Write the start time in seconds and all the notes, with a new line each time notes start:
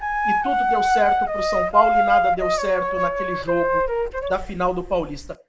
0.00 G#5
0.42 F#5
1.26 D#5
1.72 F5
2.38 D#5
2.57 C#5
3.46 C5
3.87 A#4
4.13 C5
4.21 C#5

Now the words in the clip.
e tudo deu certo para o São Paulo e nada deu certo naquele jogo da final do Paulista?